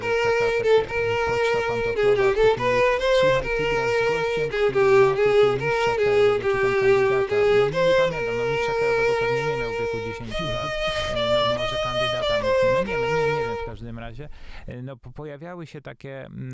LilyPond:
\new Staff \with { instrumentName = "violin" } { \time 4/4 \tempo 4 = 140 ais'4. a'8 ais'2~ | ais'8 gis'8 g'8 a'8 b'4 c''4 | ais'2~ ais'8 gis'8 g'4 | gis'4 ais'4 gis'4 g'4~ |
g'4 gis'4 c''4 ais'4~ | ais'1 | dis''2 d''4 dis''4~ | dis''8 d''8 c''4 ais'2 | }